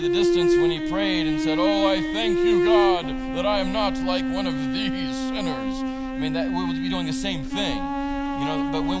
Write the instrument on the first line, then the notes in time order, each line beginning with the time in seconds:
viola
0.00 F4
0.75 D#4
2.22 F4
3.01 C4
7.50 C#4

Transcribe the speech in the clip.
the distance when he prayed and said, Oh, I thank you, God, that I am not like one of these sinners. I mean, that we would be doing the same thing. You know, but when